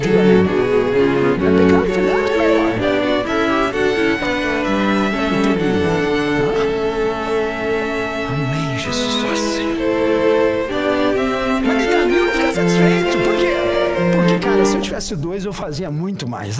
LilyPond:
<<
  \new Staff \with { instrumentName = "violin" } { \time 4/4 \tempo 4 = 129 a'4 gis'2 fis'4 | cis''2 d''4 e''4 | fis''2 e''2 | fis''2 e''2~ |
e''1~ | e''4 c''2 d''4 | e''4 f''4 g''4 f''4~ | f''4 d''4 c''4 ais'4 | }
  \new Staff \with { instrumentName = "violin" } { \time 4/4 gis'8 fis'4. f'4 cis'4 | a'2 g'8 fis'8 e'4 | a'4 b'2 a'4~ | a'1~ |
a'2. b'4~ | b'4 a'2 g'4~ | g'4 a'4 ais'4 a'4 | c''4. ais'4 a'8 g'4 | }
  \new Staff \with { instrumentName = "viola" } { \time 4/4 a8 cis'8 d'8 gis8 cis'8 b8 a4 | fis'4 e'4 d'4 a'8 g'8 | fis'8 e'8 d'2 cis'4 | d'2 cis'2~ |
cis'2. b4 | e'2. d'4 | c'4. f'4 e'8 f'4~ | f'2~ f'8 dis'8 d'4 | }
  \new Staff \with { instrumentName = "cello" } { \time 4/4 fis4 b,4 cis4 fis,4 | fis8 gis8 a4 b4 cis'4 | d'8 cis'8 b8 a8 g4 a8 g8 | fis8 e8 d4 a2~ |
a2. gis4~ | gis4 a2 b4 | c'4 a8 d'8 ais8 c'8 f4 | a4 ais4 f4 g4 | }
>>